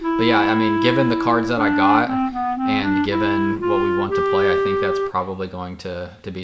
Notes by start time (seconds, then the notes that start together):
0.00 E4
1.55 D4
2.04 C4
2.31 B3
2.56 C4
2.81 D4
3.08 E4
3.58 F4
4.08 G4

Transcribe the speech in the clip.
But yeah, I mean, given the cards that I got. And given what we want to play, I think that's probably going to, to be